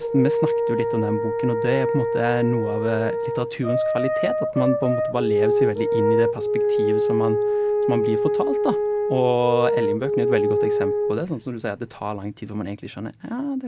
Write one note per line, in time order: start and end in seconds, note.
0.00 3.62 A#4
3.62 4.53 D#5
4.54 4.82 D5
4.82 5.12 D#5
5.15 5.75 G#4
5.75 6.35 A#4
6.36 9.39 G#4
9.39 10.00 A#4
10.00 11.21 G#4